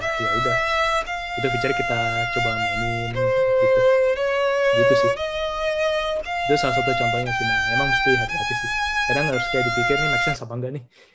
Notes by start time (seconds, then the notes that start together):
0.00 E5
1.06 F5
3.15 C5
4.16 C#5
5.16 D#5
6.24 F5
7.25 G5
8.29 G#5
9.32 F5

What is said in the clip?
ya udah. Itu feature kita coba mainin gitu. Gitu sih. Itu salah satu contohnya sih. Nah, emang mesti hati-hati sih. Kadang harus kayak dipikir nih make sense apa enggak nih.